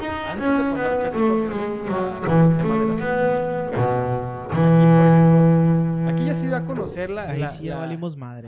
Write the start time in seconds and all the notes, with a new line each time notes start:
0.00 D#4
0.38 C#4
0.75 B3
1.14 A3
1.50 G#3
1.87 F#3
2.27 E3
2.63 A3
2.99 B3
3.76 B2
4.52 E3